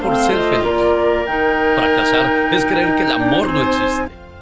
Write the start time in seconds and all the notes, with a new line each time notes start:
0.00 A3 C4 C5 F5
0.31 F4 D#5
0.62 A#3 A#4 D5
1.26 D#3 D#4 G5
2.81 D#4
3.18 D4
3.40 C4 C5 G#5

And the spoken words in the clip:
por ser feliz. Fracasar es creer que el amor no existe.